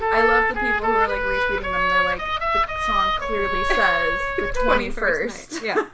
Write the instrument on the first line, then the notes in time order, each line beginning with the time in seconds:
oboe
0.00 A4
0.55 G#4
0.82 A4
1.08 B4
1.63 C#5
2.18 D#5
2.40 E5
2.67 D#5
3.20 C#5
4.55 B4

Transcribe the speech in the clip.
I love the people who are like retweeting them. They're like, the song clearly says the 21st 21st.